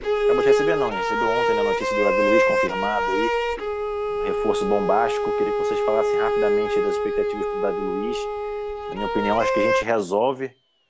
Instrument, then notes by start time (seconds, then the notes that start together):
violin
0.03 G#4
0.90 A#4
1.80 C5
2.68 A#4
3.58 G#4
8.96 A#4
9.39 C5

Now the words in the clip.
Acaba de receber, não, a gente recebeu ontem né, a notícia do Davi Luiz confirmado aí. Um reforço bombástico. Queria que vocês falassem rapidamente das expectativas para o Davi Luiz. Na minha opinião, acho que a gente resolve